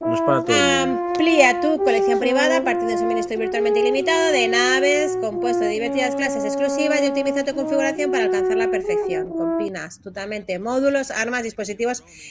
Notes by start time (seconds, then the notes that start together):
0.01 E4
0.45 F4
1.77 G4
2.20 C4
2.62 F4
3.35 F#4
3.53 G#4
3.95 F#4
5.31 F4
5.74 C#4
7.51 D#4
7.95 F#4
8.83 G#4
9.03 F#4
9.29 E4